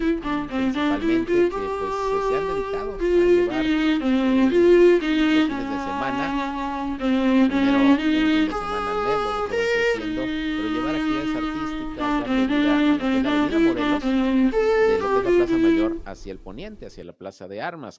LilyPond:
\new Staff \with { instrumentName = "viola" } { \time 4/4 \tempo 4 = 120 e'8 d'8 c'8 d'8 e'8 f'8 g'4~ | g'2 f'4 dis'4 | c'4 f'4 dis'4 cis'4~ | cis'2 c'4 cis'4 |
dis'4 gis'2 ais'4 | dis'1 | d'8 c'8 d'4 c'8 d'8 e'8 d'8 | c'4 a'4 g'8 f'8 e'4 | }